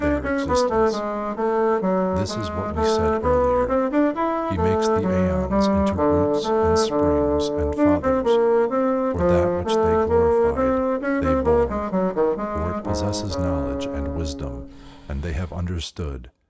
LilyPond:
\new Staff \with { instrumentName = "bassoon" } { \time 4/4 \tempo 4 = 131 d'8 cis'8 b8 a8 gis4 a4 | fis4 gis4 a4 b4 | c'8 d'8 e'4 a4 fis4 | g4 d4 a4 d4~ |
d4 d'8 c'8 ais4 c'4 | f4 a4 ais4 c'4 | cis'8 c'8 ais8 gis8 fis8 dis8 gis4 | gis,4 cis2. | }